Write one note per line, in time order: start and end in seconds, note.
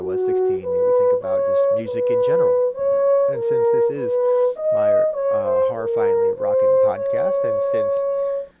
0.00 0.61 F#4
0.63 1.21 B4
1.21 1.81 C#5
1.84 2.74 B4
2.74 3.33 C#5
3.33 3.94 A#4
3.94 4.55 B4
4.56 5.13 D#5
5.13 5.43 C#5
5.43 5.73 C5
5.76 6.36 A#4
6.37 6.94 C5
6.94 8.45 C#5